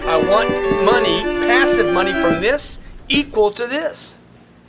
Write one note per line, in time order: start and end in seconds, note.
0.00 0.62 B3
0.00 0.32 F#4
0.00 0.61 D5
0.00 1.84 A5
0.34 1.22 G4
0.62 1.22 A3
0.62 1.22 C#5
1.22 1.83 D4
1.22 2.12 F4
1.22 2.12 D5
1.85 2.45 C#4
1.85 2.46 G5
2.12 2.44 E4
2.12 2.42 E5